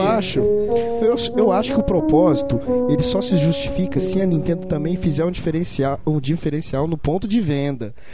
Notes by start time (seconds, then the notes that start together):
0.00 F#3
0.36 G#3
0.68 A#3
1.33 B3
1.67 C#4
1.98 D#4
2.31 C#4
2.66 B3
3.29 C#4
3.95 F#3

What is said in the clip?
acho Eu, eu acho que o propósito ele só se justifica se a Nintendo também fizer um diferencial, um diferencial no ponto de venda.